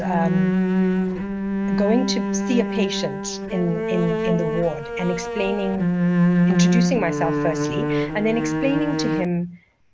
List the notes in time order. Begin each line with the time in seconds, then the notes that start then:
0.00 F#3
1.19 G3
3.48 A3
4.64 A#3
5.78 F3
6.94 D3
8.09 D#3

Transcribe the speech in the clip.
Um, going to see a patient in, in, in the ward and explaining introducing myself firstly, and then explaining to him